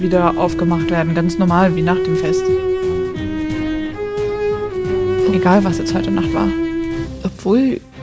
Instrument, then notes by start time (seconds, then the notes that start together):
viola
0.00 E4
1.56 F#4
3.14 D#4
3.94 G#4
4.70 F#4
5.53 E4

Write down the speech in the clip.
wieder aufgemacht werden. Ganz normal, wie nach dem Fest. Egal, was jetzt heute Nacht war. Obwohl